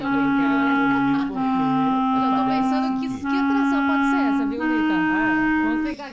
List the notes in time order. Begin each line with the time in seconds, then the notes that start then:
0.00 C#4
1.31 C4
3.21 C#4
4.57 D#4